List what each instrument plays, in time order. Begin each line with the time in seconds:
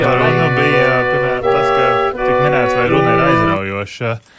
0.00 tuba B2, saxophone F#4, clarinet B4, oboe D5
0.69 tuba B3
1.40 tuba A#3, saxophone G4, clarinet C#5, oboe E5
2.11 tuba B3, saxophone F#4, clarinet B4, oboe D5
2.51 oboe C#5
2.85 tuba E3, saxophone G4, oboe D5
3.22 saxophone E4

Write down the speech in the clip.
Jā, par runu vai... bija, piemēram, tas, ka tik minēts, vai runa ir aizraujoša.